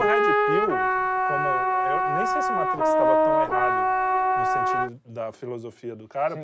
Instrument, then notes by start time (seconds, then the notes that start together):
trombone
0.00 G#4
0.69 F#4
2.78 D#4
3.50 F#4